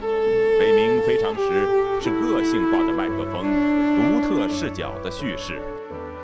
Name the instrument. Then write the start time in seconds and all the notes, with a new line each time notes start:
violin
0.00 A4
1.35 G4
2.03 E4
3.39 D4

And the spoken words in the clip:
北冥非常时是个性化的麦克风，独特视角的叙事。